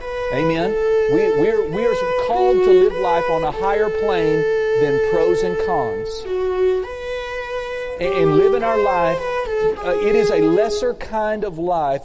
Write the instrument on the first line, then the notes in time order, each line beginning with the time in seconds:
viola
0.00 B4
0.59 A4
1.73 B4
2.34 F#4
2.90 B4
3.52 A4
6.25 F#4
6.83 B4
8.03 G4
8.60 C5
9.18 B4
9.46 A4
9.76 G#4